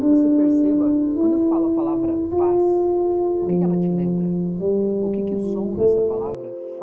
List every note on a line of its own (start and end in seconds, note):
0.00 1.15 D4
1.15 2.31 E4
2.31 3.46 F4
3.46 4.59 F3
4.59 5.74 G3
5.77 6.35 A3